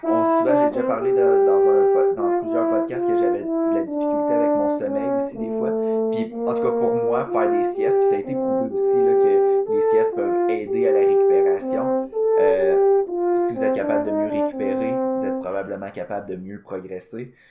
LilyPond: \new Staff \with { instrumentName = "horn" } { \time 4/4 \tempo 4 = 124 e'4 d'8 c'8 g'2~ | g'8 f'8 e'4 f'4 e'4 | d'2 cis'4 a4~ | a4 ais2 f'4 |
g'4 c'4 g'2 | a'4 f'4 g'2 | c'4 a'4 g'4 f'4 | c'8 d'8 dis'8 d'8 c'2 | }